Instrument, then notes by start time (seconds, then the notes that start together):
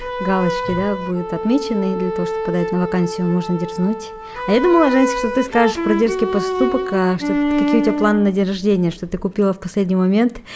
violin
0.00 B4
1.12 A4
4.35 B4
5.52 A4
5.76 E4
6.07 F#4
7.18 D4